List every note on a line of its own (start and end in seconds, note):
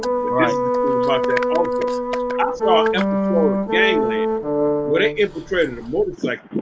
0.00 2.56 B3
2.58 2.94 A3
2.94 3.66 G3
3.66 4.39 A3
4.41 5.14 D3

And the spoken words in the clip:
But Right. this is the thing about that also. I saw an episode of Gangland where they infiltrated a motorcycle